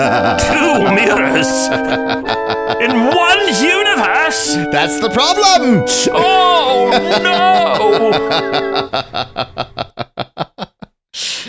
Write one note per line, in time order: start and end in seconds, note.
0.00 1.11 B3
0.00 1.11 D4
0.00 1.12 D5
0.00 2.24 G5
1.11 2.21 C4
1.11 2.22 D#4
1.11 1.69 C5
1.69 2.24 A#4
2.21 4.44 C#4
2.21 4.46 E4
2.21 5.57 A4
2.21 3.35 A5
3.35 4.46 G5
4.45 4.99 D4
4.45 7.79 D4
4.45 6.67 F#5
4.99 5.54 C#4
5.54 6.09 B3
5.54 7.78 B4
6.12 6.67 A3
6.67 7.76 G3
6.67 8.89 E5
7.76 8.87 A3
7.76 8.90 C#4
7.76 8.33 A4
8.35 8.90 G4